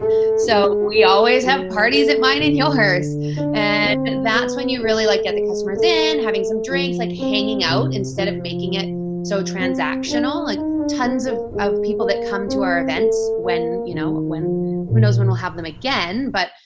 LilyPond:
\new Staff \with { instrumentName = "tuba" } { \time 4/4 \tempo 4 = 125 a4 gis4 a4 fis4 | a4 d2 d'4 | c'4 b4 a4 gis4 | a2 f4 c'4 |
c4 f2. | c'4 d'4 dis'8 d'8 c'8 ais8 | gis4 ais4 c'4 a4 | ais4 dis4 f4 ais,4 | }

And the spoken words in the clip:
so we always have parties at mine and yours. And that's when you really like get the customers in, having some drinks, like hanging out instead of making it so transactional. Like tons of, of people that come to our events when, you know, when who knows when we'll have them again, but